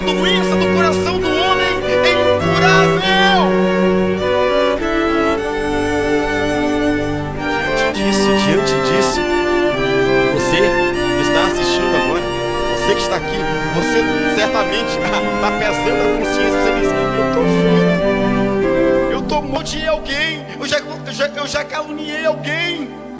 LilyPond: <<
  \new Staff \with { instrumentName = "violin" } { \time 4/4 \tempo 4 = 100 cis''2 fis''4 d''4 | e''4 cis''2 d''4 | e''4 fis''2.~ | fis''16 g''4 ais''4 a''4.~ a''16~ |
a''16 g''4 a''4 ais''4 a''8.~ | a''16 ais''4.~ ais''16 g''2~ | g''4 f''2 g''8 f''8 | e''4 d''2 c''4 | }
  \new Staff \with { instrumentName = "violin" } { \time 4/4 ais'2 cis''4 b'4 | cis''4 ais'2 b'4 | a'1~ | a'16 ais'8 c''8 d''4 e''4 d''8.~ |
d''8. c''4. d''4 dis''8.~ | dis''16 d''4.~ d''16 ais'2 | c''2 ais'8 gis'8 g'4~ | g'4 a'4 g'2 | }
  \new Staff \with { instrumentName = "viola" } { \time 4/4 fis'1 | g'4 fis'2. | e'4 d'2.~ | d'4~ d'16 g'2 f'8.~ |
f'16 g'4 f'2~ f'8.~ | f'2 dis'2~ | dis'2 d'2~ | d'8 c'4 b16 a16 b4 e'4 | }
  \new Staff \with { instrumentName = "cello" } { \time 4/4 fis2 ais4 b4 | e4 fis2 b8 cis'8 | d'8 cis'8 d'2.~ | d'16 ais8 a8 g4 c'4 d'8.~ |
d'16 e'4 f'4 d'4 c'8.~ | c'16 ais4.~ ais16 dis4 dis'8 d'8 | c'8 ais8 gis4 ais4 b4 | c'4 f4 g4 c4 | }
>>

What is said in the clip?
doença do coração do homem é incurável. Diante disso, diante disso, você que está assistindo agora, você que está aqui, você certamente está pesando a consciência, você diz: Eu estou frito, eu estou modiei alguém, eu já, eu, já, eu já caluniei alguém,